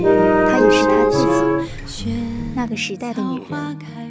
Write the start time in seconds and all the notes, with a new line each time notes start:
0.00 G3 D#4 A#4 D#5
0.55 G#3 G#4 C5
1.10 C#3 E4 C#5